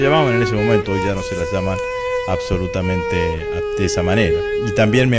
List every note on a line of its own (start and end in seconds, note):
0.00 0.55 F#4
0.55 0.84 G#4
0.84 1.12 A#4
1.13 2.80 B4
2.80 3.36 A#4
3.39 5.08 G#4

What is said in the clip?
llamaban en ese momento, hoy ya no se las llaman absolutamente de esa manera. Y también me